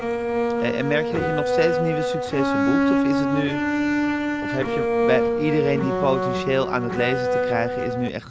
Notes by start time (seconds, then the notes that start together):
0.00 A#3
1.16 B3
2.30 C#4
3.47 D4
4.63 A#3
5.78 F#3
6.95 B3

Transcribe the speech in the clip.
Hey, en merk je dat je Ja. nog steeds nieuwe successen boekt? Of is het nu, of heb je bij iedereen die potentieel aan het lezen te krijgen, is nu echt